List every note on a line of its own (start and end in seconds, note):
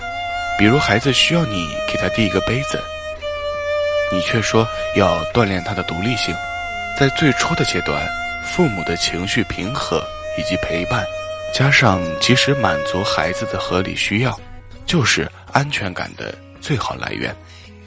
0.00 1.02 F5
1.02 3.16 D#5
3.20 4.26 D5
4.26 5.33 D#5
5.33 9.62 F5
9.62 11.77 D#5
11.79 13.93 C#5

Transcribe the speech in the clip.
比如孩子需要你给他递一个杯子，你却说要锻炼他的独立性。在最初的阶段，父母的情绪平和以及陪伴，加上及时满足孩子的合理需要，就是安全感的最好来源。